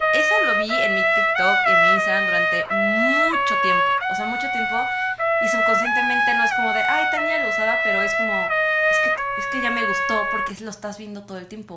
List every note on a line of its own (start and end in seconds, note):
0.00 0.67 D#5
0.69 1.35 E5
1.35 1.65 F#5
1.65 1.97 E5
1.97 2.64 D#5
2.69 3.32 E5
3.32 3.98 C#5
4.00 5.17 F#5
5.18 5.84 E5
5.84 6.51 G#5
6.51 7.17 F#5
7.17 8.49 E5
8.49 9.15 D#5
9.16 10.50 C#5